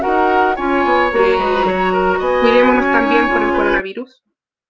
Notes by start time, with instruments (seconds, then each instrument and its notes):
0.00 bassoon D#4, clarinet F#4, oboe A#4, flute F#5
0.56 bassoon C#4, clarinet F4, oboe C#5, flute G#5
0.84 bassoon B3
1.11 bassoon A#3, clarinet F#4, flute A#5
1.38 bassoon G#3, oboe B4
1.63 bassoon F#3, oboe C#5
1.93 oboe A#4
2.18 bassoon B3, oboe D#5, flute G#5
2.73 bassoon C#4, oboe C#5
3.00 clarinet D#4
3.27 bassoon C#3, clarinet F4
3.53 oboe B4